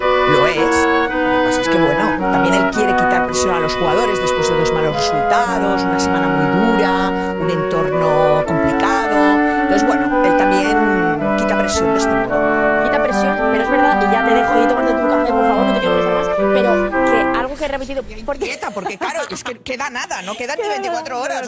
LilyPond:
<<
  \new Staff \with { instrumentName = "flute" } { \time 4/4 \tempo 4 = 110 d''4 fis''2 gis''4 | fis''8 e''8 dis''2.~ | dis''4 f''4 fis''2~ | fis''4. cis''4 d''4 e''8 |
fis''16 g''16 fis''2 g''4 fis''8~ | fis''8 e''2 d''4.~ | d''4 g''4 f''4 e''4 | f''8 e''8 d''2 c''4 | }
  \new Staff \with { instrumentName = "oboe" } { \time 4/4 b'4 cis''4 b'2 | ais'4 fis'4 b'2~ | b'2 ais'2~ | ais'2~ ais'8 b'4 a'8~ |
a'2~ a'8 b'4 fis'8~ | fis'8 b'4 a'8 g'8 fis'4. | g'1 | c''2 b'4 g'4 | }
  \new Staff \with { instrumentName = "clarinet" } { \time 4/4 fis'4 e'4 dis'4 e'8 dis'8 | cis'4 b4 fis'2~ | fis'4 gis'4 cis'2~ | cis'4. fis'2 e'8~ |
e'8 d'2.~ d'8~ | d'4. cis'4 a4. | b8 c'8 d'8 b8 c'8 d'8 e'8 d'8 | c'4 a'4 g'8 f'8 e'4 | }
  \new Staff \with { instrumentName = "bassoon" } { \time 4/4 b4 ais4 b4 e4 | fis4 b,2 b4 | ais4 gis4 fis2~ | fis2~ fis8 b4 cis'8~ |
cis'8 d'4 cis'4 b4 a8~ | a8 g4 a4 d4. | g8 a8 b8 g8 a8 b8 c'8 b8 | a8 g8 f4 g4 c4 | }
>>